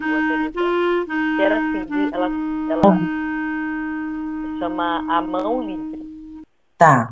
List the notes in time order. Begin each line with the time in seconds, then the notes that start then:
0.00 D#4
0.54 F4
1.06 D#4
1.88 D4
2.11 D#4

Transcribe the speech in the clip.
o ateliê dela. Que era assim, de, ela, ela chama A Mão Livre. Tá.